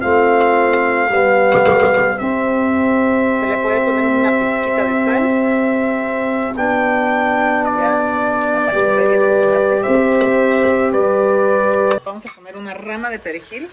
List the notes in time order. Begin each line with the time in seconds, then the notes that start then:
0.00 A3 C4 F4 F5
1.08 G3 B3 G4
2.18 C4 E5
6.55 B3 D4 G5
7.65 D5
8.72 G3 G4 B4
9.82 C4 C5 E5
10.92 G3 B4 D5